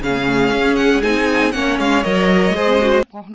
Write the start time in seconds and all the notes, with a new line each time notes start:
0.00 C#3 C#4 G#4 F5
0.51 C#4
0.76 F#5
1.02 C4 D#4 G#5
1.51 A#3 C#4 C#5 F#5
1.79 G#3 F5
2.03 F#3 A#4 D#5
2.52 G#3 G#4 C5
2.81 F#4